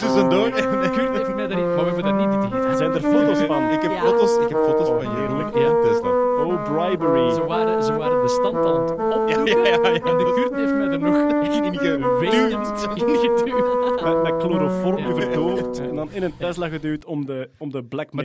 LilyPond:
\new Staff \with { instrumentName = "bassoon" } { \time 4/4 \tempo 4 = 120 c4 c'2 f4 | g4 c'4 d'4 dis'4 | ais4 dis4 gis4 ais4 | b4 gis4 e4 a4 |
b4 e4 a4 ais4 | b4 cis'4 d'4. cis'8 | b8 a8 gis4 ais4 b4 | e4 fis4 b,2 | }